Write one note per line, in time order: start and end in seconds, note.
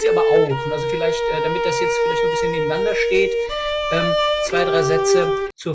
0.00 0.50 A4
0.50 3.49 A#4
3.49 4.49 D5
4.50 5.50 G4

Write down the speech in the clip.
sie aber auch. Also vielleicht, äh, damit das jetzt vielleicht so ein bisschen nebeneinander steht, ähm, zwei, drei Sätze zur